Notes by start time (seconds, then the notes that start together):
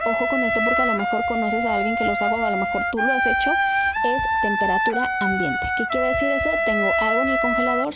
0.00 E5
0.99 F5
2.96 G5
3.93 A5
4.92 F#5
5.89 E5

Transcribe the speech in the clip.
ojo con esto porque a lo mejor conoces a alguien que los haga o a lo mejor tú lo has hecho, es temperatura ambiente. ¿Qué quiere decir eso? Tengo algo en el congelador,